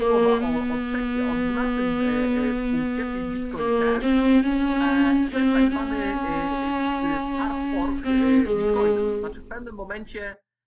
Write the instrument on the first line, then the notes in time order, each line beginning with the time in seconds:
viola
0.00 A#3
0.41 B3
3.58 A#3
4.02 C4
4.43 C#4
5.33 C4
5.70 C#4
8.03 C4
8.45 G#3